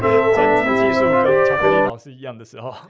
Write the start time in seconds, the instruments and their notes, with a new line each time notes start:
0.00 tuba A3, trombone C4, horn A4, trumpet E5
0.34 tuba B3, trombone D4
0.63 tuba C4, trombone E4, horn G4
0.93 horn C5
1.11 trombone F4
1.25 tuba G4, trombone G4, trumpet D5
1.59 tuba G3, trombone D4, horn B4